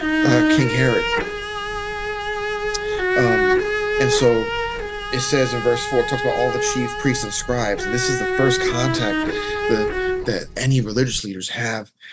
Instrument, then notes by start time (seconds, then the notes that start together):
cello
0.00 D#4
0.58 A#4
1.21 G#4
2.98 F#4
3.58 G#4
4.19 A#4
4.79 G#4
7.78 F#4
8.70 E4
8.98 D#4
9.29 G#4
9.91 F#4